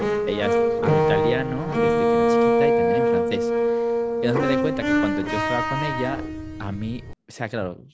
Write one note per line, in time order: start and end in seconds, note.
0.00 0.41 G#3
0.41 0.85 A#3
0.87 1.73 D#3
1.73 4.35 A#3
4.39 4.81 C4
4.81 5.25 D4
5.26 6.13 D#4